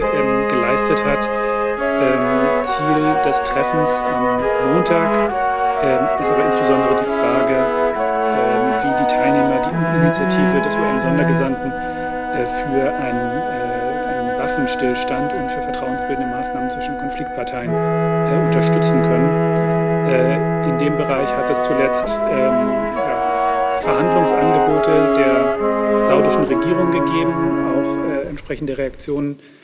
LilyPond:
<<
  \new Staff \with { instrumentName = "flute" } { \time 4/4 \tempo 4 = 68 dis''2 e''4 fis''4 | dis''4. e''8 fis''8 e''8 dis''4 | e''4 fis''2 gis''4~ | gis''4 fis''2.~ |
fis''1 | e''1 | dis''4 e''4 fis''4 gis''8 fis''8 | e''4 dis''4 cis''2 | }
  \new Staff \with { instrumentName = "saxophone" } { \time 4/4 c''2 cis''2 | b'2 cis''4 gis'4~ | gis'4 cis''4 b'2~ | b'1~ |
b'1~ | b'1~ | b'2 cis''4 gis'4~ | gis'4. fis'8 e'2 | }
  \new Staff \with { instrumentName = "trombone" } { \time 4/4 gis'2. fis'4~ | fis'4 gis'4 fis'2 | e'2 dis'4 e'4~ | e'4 dis'2.~ |
dis'1 | gis'1 | fis'4 e'2 dis'4 | cis'4 c'4 cis'2 | }
  \new Staff \with { instrumentName = "cello" } { \time 4/4 gis2 cis'8 b8 ais4 | b4 ais8 gis8 ais4 c'4 | cis'8 b8 a4 b4 e8 fis8 | gis8 e8 b2.~ |
b1 | e1 | b4 gis4 ais4 c'4 | cis'4 gis4 cis2 | }
>>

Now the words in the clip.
ähm, geleistet hat. Ziel des Treffens am Montag ist aber insbesondere die Frage, wie die Teilnehmer die Initiative des UN-Sondergesandten für einen, einen Waffenstillstand und für vertrauensbildende Maßnahmen zwischen Konfliktparteien äh, unterstützen können. Äh, in dem Bereich hat es zuletzt ähm, ja, Verhandlungsangebote der saudischen Regierung gegeben, auch äh, entsprechende Reaktionen